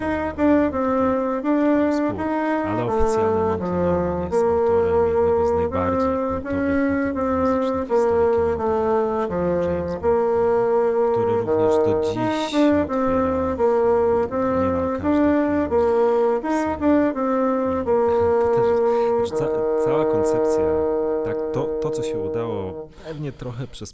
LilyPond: \new Staff \with { instrumentName = "bassoon" } { \time 4/4 \tempo 4 = 84 dis'8 d'8 c'4 d'4 dis'4 | a4 f4 ais2 | c'4 cis'4 c'4 ais4 | a4 f4 ais2 |
dis4 dis'8 d'8 c'4 ais4 | c'4 d'4 ais4 dis'8 d'8 | c'4 ais2 dis4~ | dis1 | }